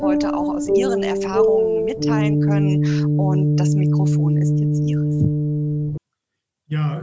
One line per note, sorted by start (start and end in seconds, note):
0.00 0.66 D4
0.67 1.32 G3
1.32 1.97 A3
1.97 5.93 D3